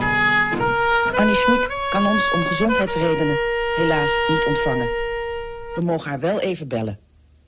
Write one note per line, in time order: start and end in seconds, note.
0.00 0.57 G#4
0.58 1.12 A#4
1.12 1.69 B4
1.69 2.68 C#5
2.68 2.82 B4
2.86 5.81 A#4